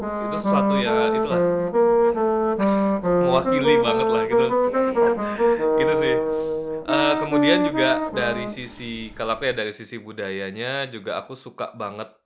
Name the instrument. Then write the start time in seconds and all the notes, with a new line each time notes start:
bassoon
0.00 G#3
0.43 G3
0.84 A3
1.29 F3
1.72 A#3
2.14 A3
2.57 G3
3.02 F3
3.43 C4
3.63 A#3
3.84 A3
4.30 A#3
4.48 B3
4.72 C4
4.94 A#3
5.16 G#3
5.37 A#3
5.57 D#3
6.87 D#4
7.29 D4
7.72 D#4
8.12 G#3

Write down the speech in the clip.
itu sesuatu ya itulah mewakili banget lah gitu. iya iya iya. itu sih. Eh, kemudian juga dari sisi kalau aku ya dari sisi budayanya juga aku suka banget